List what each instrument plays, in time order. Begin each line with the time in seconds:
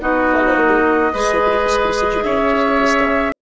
0.00 bassoon B3, clarinet D#4, oboe F#4, flute D#5
0.55 bassoon A#3
1.12 bassoon G#3, clarinet G#4, oboe B4
2.23 bassoon C#4, oboe C#5, flute E5